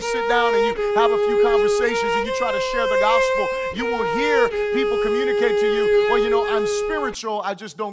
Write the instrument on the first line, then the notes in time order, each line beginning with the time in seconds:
violin
0.00 A#4
0.76 G#4
1.88 A#4
2.24 C5
3.77 A#4
4.50 G#4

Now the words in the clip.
sit down and you have a few conversations and you try to share the gospel, you will hear people communicate to you, well, you know, I'm spiritual, I just don't